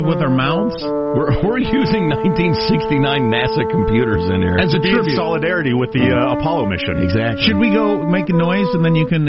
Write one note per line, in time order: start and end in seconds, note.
0.00 0.39 F3
0.41 0.79 E3
0.79 1.58 D3
1.62 5.95 A3
5.95 6.73 D4
6.73 7.49 C#4
7.49 8.28 D4
8.29 9.08 B3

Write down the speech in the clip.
with our mouths? We're, we're using 1969 NASA computers in here. As a Be in tribute. solidarity with the uh, Apollo mission. exactly. Should we go make a noise and then you can